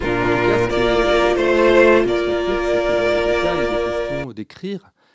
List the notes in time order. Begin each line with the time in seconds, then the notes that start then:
0.00 A#2 D4 F4 A#4
0.67 A#3 F4 A#4 D5
1.36 A3 C5
2.04 A#3 A#4 D5